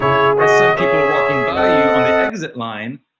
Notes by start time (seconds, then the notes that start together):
0.00 C#3 E4 G#4 C#5
0.37 F#4 D#5
0.75 C#4 G#4 C#5 E5
1.53 C4 A4 D#5 F#5